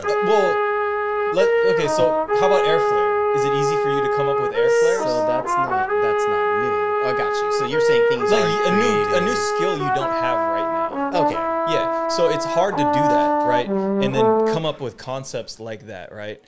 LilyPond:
\new Staff \with { instrumentName = "trombone" } { \time 4/4 \tempo 4 = 132 gis'2. ais'4 | dis'4 gis'2.~ | gis'2 ais'4 dis'4 | f'8 fis'8 gis'2.~ |
gis'4 ais'4 gis'2~ | gis'4. fis'8 e'2 | cis'8 d'8 e'2. | d'2 g4 a4 | }